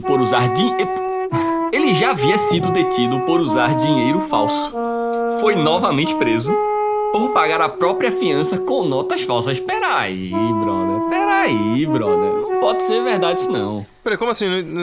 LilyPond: \new Staff \with { instrumentName = "saxophone" } { \time 4/4 \tempo 4 = 140 fis'2. e'4 | fis'4 gis'4 fis'2 | dis'2 d'4 ais4~ | ais2 dis'4 gis'4~ |
gis'2 fis'2~ | fis'1 | e'2.~ e'8 dis'8 | gis'4 fis'2. | }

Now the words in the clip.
por usar dinheiro. Ele já havia sido detido por usar dinheiro falso. Foi novamente preso por pagar a própria fiança com notas falsas. Peraí, brother. Peraí, brother. Não pode ser verdade isso não. Peraí, como assim? Não, não